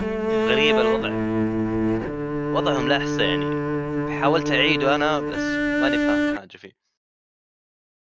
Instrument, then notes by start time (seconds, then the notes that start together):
cello
0.00 A3
0.99 A2
2.06 D3
5.33 D4